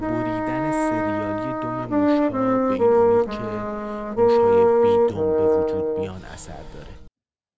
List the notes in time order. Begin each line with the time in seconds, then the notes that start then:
0.00 D#4
1.89 D4
2.31 C4
2.77 A#3
3.26 G#3
4.15 A#3
5.14 D#3